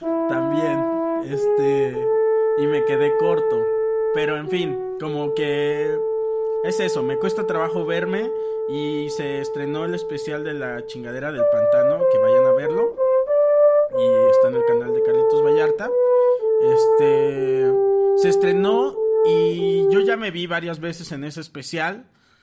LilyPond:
\new Staff \with { instrumentName = "horn" } { \time 4/4 \tempo 4 = 95 e'2 gis'4 a'4~ | a'2. fis'4 | a'1~ | a'1~ |
a'2 d''4 c''4 | ais'8 c''8 d''4 c''4 ais'8 a'8~ | a'4 b'4 a'4. g'8~ | g'2 a'4 g'4 | }